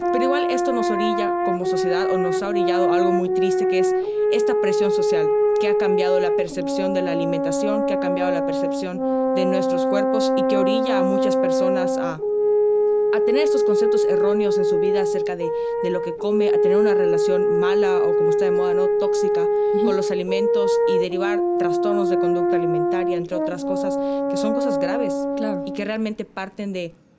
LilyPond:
\new Staff \with { instrumentName = "horn" } { \time 4/4 \tempo 4 = 74 f'2 fis'4 f'4 | fis'4 gis'2. | cis'2. c'4~ | c'2. gis'4~ |
gis'2. ais'4 | gis'1~ | gis'4 ais'4 f'2~ | f'8. dis'16 cis'2. | }